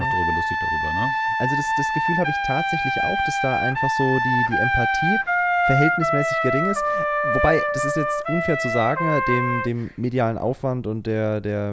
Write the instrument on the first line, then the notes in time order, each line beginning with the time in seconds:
trumpet
0.00 A5
2.24 G5
3.74 A5
4.50 G5
5.26 F5
6.00 E5
6.75 D5
8.24 E5
8.96 C5